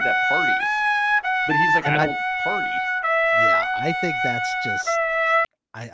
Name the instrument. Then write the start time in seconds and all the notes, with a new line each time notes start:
trumpet
0.00 F#5
0.60 G#5
1.23 F#5
1.50 A5
1.83 F#5
3.03 E5
3.62 F#5
4.86 E5